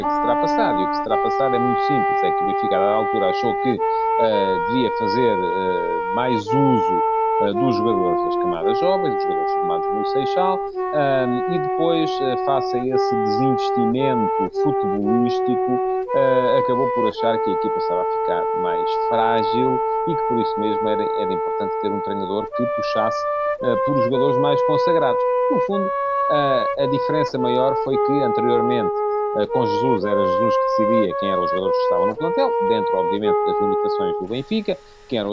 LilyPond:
\new Staff \with { instrumentName = "saxophone" } { \time 4/4 \tempo 4 = 56 d'4 g'2~ g'8 a'8 | ais'2 a'4 f'4 | g'2 fis'2 | g'4 a'8 g'8 fis'4 b'4 |
a'1~ | a'4 d''4 c''8 b'4. | cis''4 b'8 a'8 gis'4. ais'8 | c''4 cis''8 b'8 ais'4 gis'4 | }